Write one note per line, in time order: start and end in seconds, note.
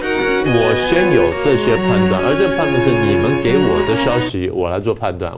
0.00 0.21 D#4
0.00 0.87 F#4
0.00 0.44 A#4
0.00 0.45 F#5
0.22 0.43 C#4
0.44 1.31 B3
0.44 0.87 D#5
0.44 1.31 G#5
0.88 1.31 F4
0.88 4.29 C#5
1.31 1.52 A#3
1.31 2.59 F#4
1.31 2.17 A#5
1.52 1.74 G#3
1.76 2.17 F#3
2.17 2.60 C#4
2.17 3.43 G#5
2.59 3.46 C#3
2.59 3.44 F4
3.43 3.66 F#3
3.43 3.87 F#4
3.43 4.29 A#5
3.66 3.86 G#3
3.86 4.08 A#3
3.86 4.08 C#4
4.08 4.29 B3
4.08 4.29 D#4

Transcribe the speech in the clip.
我先有这些判断，而这个判断是你们给我的消息，我来做判断。